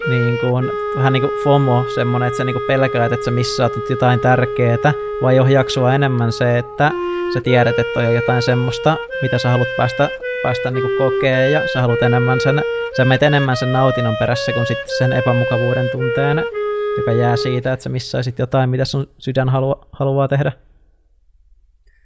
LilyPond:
\new Staff \with { instrumentName = "clarinet" } { \time 4/4 \tempo 4 = 109 ais'4 gis'2.~ | gis'1~ | gis'1~ | gis'8 f'4 ais'2~ ais'8~ |
ais'8 c''2 b'4 g'8~ | g'8 c''4 ais'2 c''8 | cis''8 dis''4. cis''4 c''4~ | c''4 ais'4 gis'2 | }